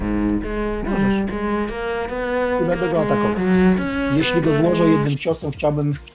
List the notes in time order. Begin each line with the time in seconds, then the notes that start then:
0.00 G#2
0.43 G#3
0.85 G3
1.30 G#3
1.68 A#3
2.09 B3
2.74 A#3
2.95 G#3
3.36 F#3
3.77 C#4
4.21 B3
4.45 A3
4.64 G#3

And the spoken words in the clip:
Możesz. I będę go atakował. Jeśli go złożę jednym ciosem, chciałbym